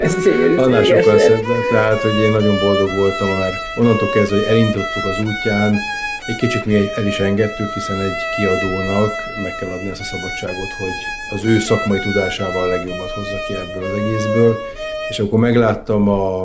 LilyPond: \new Staff \with { instrumentName = "violin" } { \time 4/4 \tempo 4 = 126 fis'4. gis'8 a'4 b'4 | cis''4 d''4 e''2 | cis''4 dis''4 e''4 fis''4 | gis''4 fis''8 e''8 dis''4. e''8~ |
e''1~ | e''4 fis''4 gis''2 | fis''8 e''8 fis''4 e''4 dis''4~ | dis''4 cis''2 dis''4 | }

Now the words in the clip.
ez gyönyörű. Annál sokkal lett. szebb lett, tehát, hogy én nagyon boldog voltam, mert onnantól kezdve, hogy elindítottuk az útján, egy kicsit mi el is engedtük, hiszen egy kiadónak meg kell adni azt a szabadságot, hogy az ő szakmai tudásával a legjobbat hozza ki ebből az egészből. És akkor megláttam a,